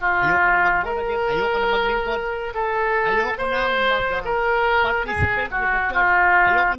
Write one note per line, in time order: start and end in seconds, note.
0.00 0.84 F4
0.84 2.53 A#4
2.54 3.37 A4
3.37 4.22 C5
4.24 5.06 A#4
5.06 5.48 G#4
5.51 5.93 F#4
5.93 6.75 F4